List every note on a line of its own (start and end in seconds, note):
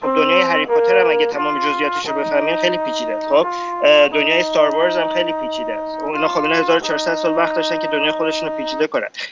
0.02 0.67 C4
0.67 1.35 A#3
1.36 2.04 F4
2.06 3.42 D#4
3.42 4.10 F4
4.10 6.12 D#4
6.12 6.81 F4
6.82 8.85 D#4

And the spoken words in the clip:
خب دنیای هری پاتر هم اگه تمام جزئیاتش رو بفهمین خیلی پیچیده است. خب دنیای استار وارز هم خیلی پیچیده است. اینا خب اینا 1400 سال وقت داشتن که دنیا خودشون رو پیچیده کنن.